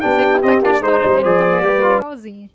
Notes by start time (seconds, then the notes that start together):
0.00 B3 D4 G4 G5
0.42 C4 D#5
0.62 A#3 D4 D5
0.81 G#3 D#4 C5
1.04 G3
1.22 F3 G#4 D5
1.60 G3 G4 B4
1.82 F4